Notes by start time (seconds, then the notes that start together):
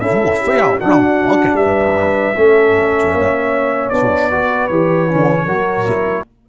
0.00 C#4 E4 A4 E5
0.40 G4
0.79 D4 F#4 F#5
1.53 G3 B4 E5
2.36 A3 C#4 A4
3.12 A#3 C#5
3.89 B3 D4 D5
4.30 F#4 B4
4.67 E3 G4 C#5
5.08 C#4
5.44 F#3 F#4 A#4
5.86 E4